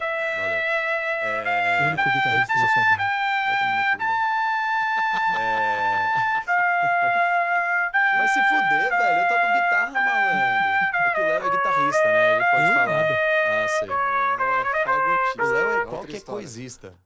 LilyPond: \new Staff \with { instrumentName = "trumpet" } { \time 4/4 \tempo 4 = 121 e''2. f''4 | g''4 a''4 g''2 | a''1~ | a''4 f''2. |
g''2 f''2 | g''2 f''8 dis''8 cis''4 | dis''4 f''4 dis''2 | cis''4 c''8 cis''16 dis''16 c''4 ais'4 | }